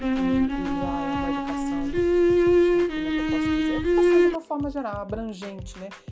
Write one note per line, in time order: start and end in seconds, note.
0.00 0.48 C4
0.49 1.93 C#4
1.93 2.89 F4
2.89 3.84 D#4
3.84 4.32 F4